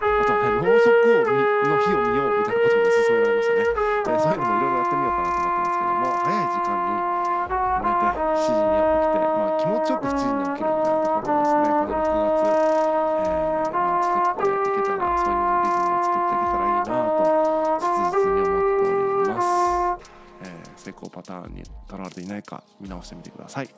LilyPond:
\new Staff \with { instrumentName = "trombone" } { \time 4/4 \tempo 4 = 96 gis'4 ais'4 gis'2 | ais'2 gis'8 dis'8 f'4~ | f'1 | fis'8 f'8 dis'2. |
cis'4 dis'4 d'4 dis'4~ | dis'2 f'4 g'4 | f'2. dis'4~ | dis'8 f'8 g'2 f'4 | }